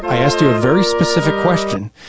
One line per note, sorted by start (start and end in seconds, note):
0.00 0.60 A3
0.00 1.19 F4
0.00 0.60 C5
0.00 0.31 F5
0.31 0.61 D#5
0.60 1.19 A#3
0.60 1.76 A#4
0.60 1.19 D5
1.19 1.76 G3
1.19 1.76 G4
1.19 1.76 D#5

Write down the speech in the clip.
I asked you a very specific question,